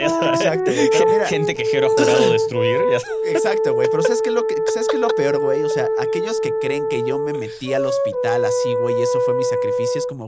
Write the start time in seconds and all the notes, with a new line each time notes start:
0.00 E4
0.50 F#4
0.75 A4
1.29 G#4
1.55 A4
2.52 B4
3.06 A4
7.64 C#5
8.12 B4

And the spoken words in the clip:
ya sabes. Exacto, güey, pero mira- Gente que Jero ha jurado destruir. ya sabes. Exacto, güey. Pero ¿sabes qué, es lo que, ¿sabes qué es lo peor, güey? O sea, aquellos que creen que yo me metí al hospital así, güey, y eso fue mi sacrificio, es como,